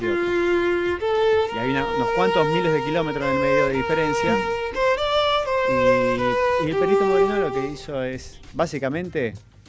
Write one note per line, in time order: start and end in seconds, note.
0.00 0.99 F4
1.00 1.48 A4
1.48 3.21 A#4
3.21 3.70 C5
3.73 4.72 A#4
4.74 4.97 C5
4.97 5.45 D5
5.45 6.17 C5
6.17 6.67 B4
6.71 7.70 G4